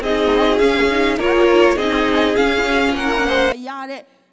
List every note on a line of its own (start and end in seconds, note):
0.00 0.59 C4
0.00 0.59 D#4
0.00 1.17 G#4
0.00 0.58 D#5
0.58 0.89 C#4
0.58 1.19 C#4
0.58 1.17 F5
0.90 1.19 D#4
1.17 1.76 A#3
1.17 1.78 F4
1.17 1.75 A#4
1.17 1.77 C#5
1.75 2.35 C4
1.75 2.35 D#4
1.75 2.93 G#4
1.75 2.35 D#5
2.35 3.52 C#4
2.35 2.93 C#4
2.35 2.94 F5
2.93 3.52 A#3
2.93 3.26 A#4
2.93 3.52 F#5
3.26 3.52 C5